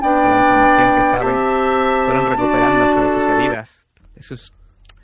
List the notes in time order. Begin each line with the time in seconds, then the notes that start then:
0.00 B3 D4 D5 G5
1.18 C4 G4 E5 A5
2.37 D4 F#4 D5
2.95 A4